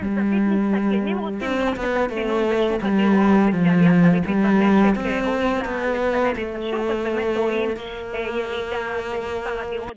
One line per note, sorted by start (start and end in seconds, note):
0.00 1.40 G3
1.40 1.76 C4
1.76 2.09 B3
2.09 2.80 A3
2.81 3.52 G3
3.52 4.22 F3
4.25 4.95 G3
4.95 5.64 C4
5.64 6.35 B3
6.35 7.76 A3
7.76 9.88 A#3